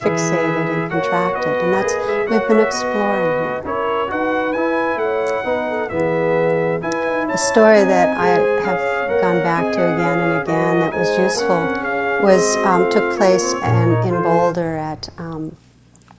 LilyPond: <<
  \new Staff \with { instrumentName = "trumpet" } { \time 4/4 \tempo 4 = 132 e''2 fis''4 dis''4~ | dis''8 e''8 fis''8 e''8 dis''2 | cis''4 fis''4 gis''4 fis''4~ | fis''4 e''2 gis''4 |
a''4 gis''2 f''4 | fis''4 gis''8 fis''8 f''4 dis''4 | gis''4 fis''4 f''4 dis''4 | f''4 cis''2 c''4 | }
  \new Staff \with { instrumentName = "horn" } { \time 4/4 b'2 cis''4 b'4~ | b'4 cis''4 b'2 | ais'4 b'2 cis''4 | b'8 a'8 gis'2 b'4 |
cis''4 dis''4 c''4 cis''4~ | cis''4 dis''4 cis''4 ais'4 | c''4 ais'4 gis'4. fis'8 | f'2 ais'4 a'4 | }
  \new Staff \with { instrumentName = "trombone" } { \time 4/4 gis'2 fis'2 | gis'4 fis'2. | e'4 fis'4 e'2 | dis'4 b2 e'4~ |
e'4 dis'4 gis'2 | ais'4 gis'2 fis'4 | dis'4 cis'2 c'4~ | c'4 ais8 c'8 cis'8 dis'8 f'4 | }
  \new Staff \with { instrumentName = "tuba" } { \time 4/4 e2 ais4 b4 | ais8 gis8 ais4 b2 | cis'4 dis'4 e'4 a4 | b4 e2 e'8 dis'8 |
cis'4 c'4 gis4 cis'4 | ais4 c'4 cis'4 fis4 | gis4 ais8 c'8 cis'4 gis4 | a4 ais4 ais,4 f4 | }
>>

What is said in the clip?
fixated and contracted? And that's we've been exploring here. A story that I have gone back to again and again that was useful was um, took place in, in Boulder at um,